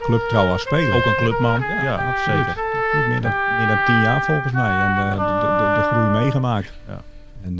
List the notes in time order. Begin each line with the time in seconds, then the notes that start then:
0.00 A#4
0.65 C5
1.30 A#4
1.60 G#4
1.96 G4
2.56 A4
3.23 G4
4.53 F#4
5.16 D4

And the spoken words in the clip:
clubtrouw als speler. Ook een clubman. ja, Ja, absoluut. zeker. absoluut. Meer, Ja. dan, meer dan tien jaar volgens mij. En eh, de, de, de, de groei meegemaakt. Ja. En